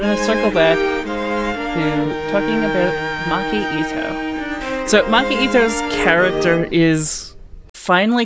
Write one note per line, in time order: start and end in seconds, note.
0.00 0.51 G#3
0.00 1.55 D#4
0.00 0.52 C5
0.00 0.53 G#5
0.52 1.04 A#3
0.52 1.03 G4
0.52 1.04 G5
1.04 1.54 G#3
1.04 1.56 C5
1.04 2.07 F5
1.54 2.04 A#3
1.54 2.06 D4
1.54 4.63 A#4
2.04 3.58 D#3
2.04 5.65 D#4
2.04 5.12 G5
3.59 4.36 D#4
4.38 4.60 D4
4.60 4.86 C4
4.60 5.63 C5
4.88 5.14 A#3
5.12 5.66 G#3
5.12 6.15 F5
5.63 6.16 A#3
5.63 6.17 D4
5.63 5.89 A#4
5.90 6.16 G#4
6.16 6.68 D#3
6.16 6.69 A#3
6.16 6.70 G4
6.16 6.69 D#5